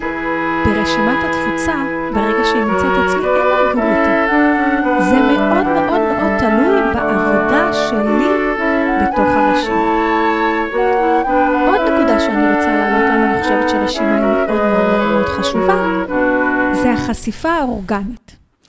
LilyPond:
<<
  \new Staff \with { instrumentName = "flute" } { \time 4/4 \tempo 4 = 112 b'1 | cis''2 d''4 e''4 | fis''2 e''8 fis''16 g''16 e''4~ | e''4 d''2. |
e''8 fis''8 gis''4 a''2 | fis''4 g''8 fis''8 e''4 fis''4~ | fis''2 e''4 dis''4 | cis''2 b'2 | }
  \new Staff \with { instrumentName = "oboe" } { \time 4/4 gis'1 | a'4 ais'4 b'4 a'4~ | a'4 b'4. g'8 a'4~ | a'8 g'8 fis'2 a'4~ |
a'4 b'4 cis''2~ | cis''4 b'4. a'4.~ | a'2 gis'8 ais'8 b'4~ | b'4 ais'4 fis'2 | }
  \new Staff \with { instrumentName = "clarinet" } { \time 4/4 e'1~ | e'4 fis'2 e'4 | d'1 | cis'4 a2 fis'4 |
e'4 d'4 e'2 | fis'8 e'8 d'4 e'4 d'4 | cis'4 dis'4 e'8 fis'8 gis'4~ | gis'4 fis'8 e'8 d'2 | }
  \new Staff \with { instrumentName = "bassoon" } { \time 4/4 e1 | a4 fis4 b4 cis'4 | d'8 cis'8 b8 a8 g8 e8 a8 g8 | a4 d2 d'4 |
cis'4 b4 a2 | ais4 b4 cis'4 d'4 | a4 b4 cis'4 gis8 fis8 | e8 cis8 fis4 b,2 | }
>>